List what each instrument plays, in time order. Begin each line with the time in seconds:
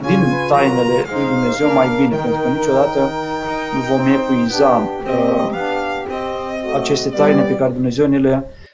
0.00 double bass C#3, saxophone F4 C#5, violin G#5
0.29 saxophone B4
0.53 double bass F#3, saxophone A#4, violin A#5
1.04 double bass G#3, saxophone D#4 C5, violin F5
1.59 double bass A#3, saxophone D4 A#4
2.12 double bass D#3, saxophone D#4, violin G5
3.46 double bass D#4
3.96 double bass C4, saxophone C5
4.48 double bass B3, saxophone D4 G4
5.01 saxophone C4, double bass C4, violin D#5
5.52 double bass B3, saxophone D4, violin F5
6.05 saxophone C4, double bass C4, violin D#5
6.58 saxophone A3 F#4
7.11 double bass G3, saxophone B3 G4, violin D5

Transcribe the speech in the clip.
din tainele lui Dumnezeu mai bine, pentru că niciodată nu vom epuiza uh, aceste taine pe care Dumnezeu ne le